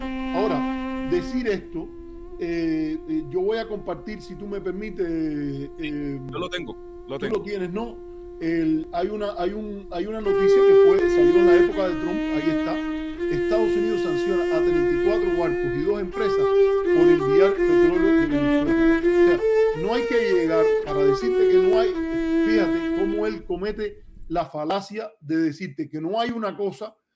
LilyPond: \new Staff \with { instrumentName = "viola" } { \time 4/4 \tempo 4 = 82 c'2 f'2~ | f'1~ | f'1~ | f'2 g'4 f'4 |
dis'2 f'2~ | f'2 g'4 f'8 g'8 | f'8 e'8 d'8 e'8 f'8 a'8 ais'4 | a'8 g'8 fis'4 e'2 | }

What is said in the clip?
Ahora, decir esto, eh, eh, yo voy a compartir, si tú me permites. Eh, yo lo tengo. Lo tú lo tienes, ¿no? El, hay, una, hay, un, hay una noticia que fue, salió en la época de Trump, ahí está. Estados Unidos sanciona a 34 barcos y dos empresas por enviar petróleo de Venezuela a Cuba. O sea, no hay que llegar para decirte que no hay, fíjate cómo él comete la falacia de decirte que no hay una cosa